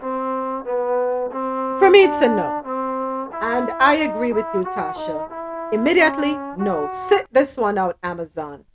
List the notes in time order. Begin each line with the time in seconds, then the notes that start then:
0.00 C4
0.64 B3
1.32 C4
2.00 D4
2.63 C4
3.32 E4
3.97 D#4
4.32 E4
4.64 F#4
4.96 D#4
5.29 E4
5.95 C#4
6.59 F#4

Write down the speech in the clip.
For me, it's a no. And I agree with you, Tasha. Immediately, no. Sit this one out, Amazon.